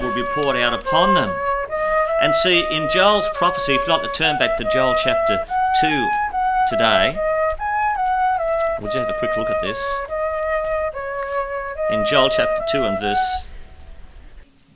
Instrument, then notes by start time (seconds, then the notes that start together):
flute
0.00 C#5
0.84 C5
1.25 C#5
1.68 D#5
2.07 E5
2.51 D#5
3.34 C#5
4.21 F#5
4.39 E5
4.63 D#5
5.03 E5
5.48 F#5
5.88 G#5
6.31 F#5
6.70 E5
7.13 D#5
7.58 G#5
7.96 F#5
8.37 E5
8.83 D#5
9.65 C#5
10.08 D#5
10.93 C#5
11.75 D#5
12.59 E5
13.00 F#5